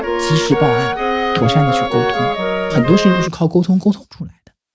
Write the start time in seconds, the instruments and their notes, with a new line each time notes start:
0.00 bassoon A#3, clarinet F4, oboe A#4, flute C#5
0.49 clarinet A#4, oboe C#5, flute F#5
0.95 bassoon C4, clarinet G#4, oboe D#5
1.41 bassoon C#4, oboe C#5, flute F5
1.66 bassoon C4
1.89 bassoon A#3, clarinet F#4, flute F#5
2.12 bassoon G#3, clarinet G#4, flute F5
2.33 bassoon F#3, clarinet A#4, flute D#5
2.83 bassoon G#3, clarinet G#4, oboe C5
3.05 clarinet F#4